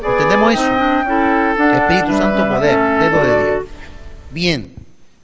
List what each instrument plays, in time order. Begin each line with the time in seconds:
0.00 bassoon B3, clarinet G#4, oboe D5, flute G#5
0.52 bassoon C4, clarinet D#4, oboe D#5, flute G5
0.77 clarinet D4
1.03 bassoon C#4, clarinet E4, oboe A4
1.56 clarinet D4, bassoon D4, flute F#5
2.07 bassoon G3, oboe B4, flute E5
2.31 clarinet C#4
2.47 clarinet B3
2.60 bassoon A3, clarinet C#4, oboe A4
3.09 bassoon D3, clarinet F#4, flute D5